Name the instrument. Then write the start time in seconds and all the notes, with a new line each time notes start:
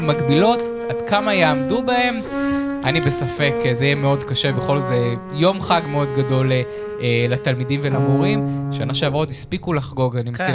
double bass
0.00 A#3
1.12 C4
2.26 C#4
2.82 F4
3.37 A#3
3.93 G#3
4.50 F#3
5.68 G#3
7.91 C#3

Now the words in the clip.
מגבילות, עד כמה יעמדו בהם. אני בספק, זה יהיה מאוד קשה, בכל זאת, יום חג מאוד גדול לתלמידים ולמורים. שנה שעברה עוד הספיקו לחגוג, אני מזכיר כן.